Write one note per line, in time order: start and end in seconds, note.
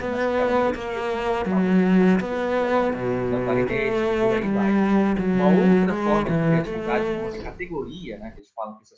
0.00 0.74 B3
0.74 1.45 A#3
1.45 2.19 F#3
2.20 2.93 B3
2.93 3.67 B2
3.68 4.42 A3
4.42 5.16 G3
5.18 5.89 F#3
5.89 6.26 G#3
6.28 6.65 E3
6.65 7.39 A3